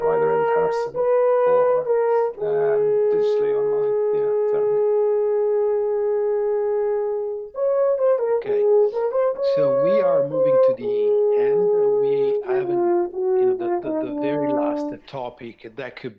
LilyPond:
\new Staff \with { instrumentName = "horn" } { \time 4/4 \tempo 4 = 128 ais'2 b'2 | ais'4 gis'2.~ | gis'1~ | gis'1 |
cis''4 c''8 ais'8 gis'4 ais'8 c''8 | cis''2 c''4 gis'4~ | gis'2~ gis'8 fis'8 f'4 | fis'4 f'8 dis'8 d'2 | }